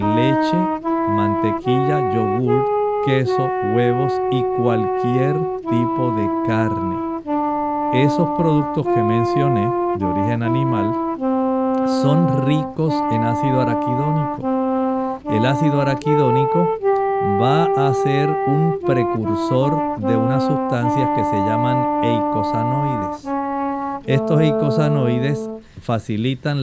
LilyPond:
\new Staff \with { instrumentName = "saxophone" } { \time 4/4 \tempo 4 = 75 dis'4 e'4 fis'4 gis'4 | fis'2. e'4~ | e'4 d'2 f'4~ | f'8 d'8 e'4 c'2 |
d'2 c'4 d'4 | a'4 g'2~ g'8 f'8 | e'8 d'8 c'4 d'2~ | d'4 cis'4 a2 | }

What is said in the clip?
leche, mantequilla, yogur, queso, huevos y cualquier tipo de carne. Esos productos que mencioné de origen animal son ricos en ácido araquidónico. El ácido araquidónico va a ser un precursor de unas sustancias que se llaman eicosanoides. Estos eicosanoides facilitan